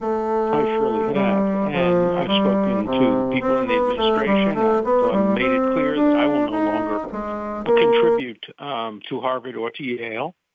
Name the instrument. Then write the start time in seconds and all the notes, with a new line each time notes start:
bassoon
0.01 A3
1.13 G3
1.73 F3
2.26 G3
2.85 C3
3.40 C4
3.66 B3
3.96 A3
4.25 G3
4.54 A3
4.83 B3
5.11 G3
5.38 C4
5.94 D4
6.50 D#4
7.12 G#3
7.65 A#3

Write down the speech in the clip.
I surely have. And I've spoken to people in the administration. I've um, made it clear that I will no longer contribute um, to Harvard or to Yale